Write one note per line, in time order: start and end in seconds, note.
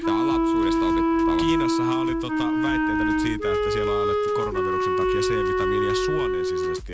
0.00 2.25 E4
2.25 3.38 D#4
3.39 4.51 G#4
4.51 6.78 F#4